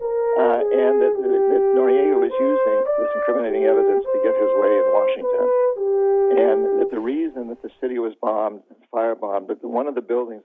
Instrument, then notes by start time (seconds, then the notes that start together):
horn
0.00 A#4
0.57 G#4
1.14 G4
2.29 C5
2.85 D5
3.46 G4
4.04 C5
5.20 B4
5.76 G4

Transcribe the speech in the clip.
Uh, and that, that Noriega was using this incriminating evidence to get his way in Washington. And that the reason that the city was bombed, firebombed, but one of the buildings